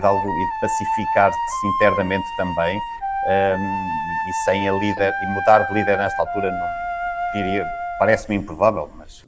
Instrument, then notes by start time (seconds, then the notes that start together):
flute
0.00 A5
0.26 A#5
0.50 A5
1.25 A#5
1.50 C6
1.99 A#5
3.00 G5
3.48 A5
4.97 G5
6.24 F5